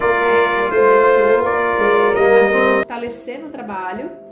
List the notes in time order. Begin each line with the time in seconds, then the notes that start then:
0.00 A#3 F4 A#4 D5
0.71 A3 C5
1.42 A#3 A#4 D5
1.78 G#3
2.15 G3 A#3 D#5
2.51 C4